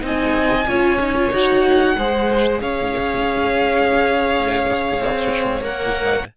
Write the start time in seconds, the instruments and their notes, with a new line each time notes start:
0.00 cello C4, viola D#4, violin D#5 G#5
0.67 cello C#4, viola F4, violin C#5
1.00 viola D#4
1.16 viola F4
1.31 cello D#4, viola F#4, violin F#5
1.97 cello G#3, viola G#4, violin C5
2.60 cello C#4, violin C#5 F5
4.98 cello C4
5.60 cello A#3, viola A#4, violin F#5